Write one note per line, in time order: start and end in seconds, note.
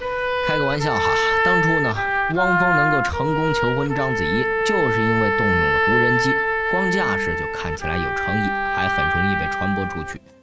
0.00 0.78 B4
0.79 1.94 A4
1.94 2.33 G4
2.35 3.12 F4
3.12 3.89 A#4
3.89 7.78 A4
7.80 10.14 G4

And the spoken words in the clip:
开个玩笑哈，当初呢，汪峰能够成功求婚章子怡，就是因为动用了无人机，光架势就看起来有诚意，还很容易被传播出去。